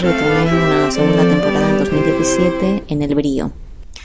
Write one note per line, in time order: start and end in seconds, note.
0.00 0.25 A3
0.00 0.23 C4
0.00 0.48 A4
0.00 0.45 F5
0.25 0.48 B3
0.25 0.46 D4
0.45 0.96 C4
0.45 0.70 E4
0.45 0.95 G4
0.45 0.92 E5
0.71 1.39 C4
0.94 1.43 F3
0.94 1.41 A4
0.94 1.87 D5
1.39 1.86 G3
1.39 1.86 B3
1.39 2.80 G4
1.86 2.79 C3
1.86 2.84 E4
1.86 2.83 C5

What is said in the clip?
retomé una segunda temporada en 2017 en El Brío.